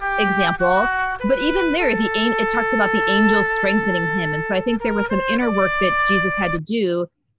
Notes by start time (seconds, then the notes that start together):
0.00 G4
0.58 F#4
1.19 B4
1.79 A4
4.80 A#4
5.09 C5
5.40 D5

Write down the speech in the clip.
example. But even there, the it talks about the angels strengthening him. And so I think there was some inner work that Jesus had to do